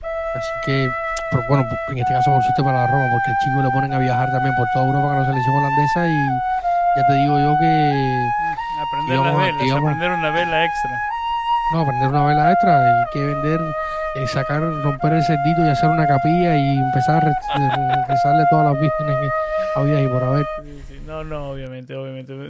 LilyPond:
\new Staff \with { instrumentName = "flute" } { \time 4/4 \tempo 4 = 93 e''2. fis''4 | g''2 fis''2~ | fis''16 a''4 gis''8 fis''8 f''4 fis''8.~ | fis''16 gis''4 ais''2 gis''8.~ |
gis''4~ gis''16 ais''4 gis''8 fis''8 f''8.~ | f''16 dis''2. f''8.~ | f''2 fis''4 gis''8 fis''8 | f''4 dis''2. | }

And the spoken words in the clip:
Así que, bueno, en este caso por suerte para la Roma, porque el chico lo ponen a viajar también por toda Europa con la selección holandesa y ya te digo yo que... Mm, aprender la vela, aprender una vela extra. No, aprender una vela extra y que vender, eh, sacar, romper el cerdito y hacer una capilla y empezar a rezarle todas las vírgenes que había y por haber. No, no, obviamente, obviamente.